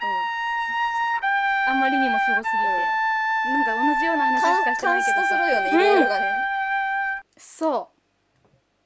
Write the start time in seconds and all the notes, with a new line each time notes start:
0.00 A#5
1.21 G5
2.43 A5
4.82 G5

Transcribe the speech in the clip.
うん。あんまりにもすごすぎて、なんか同じような話しかしてないけどさ。ストするよねいろいろがね。そう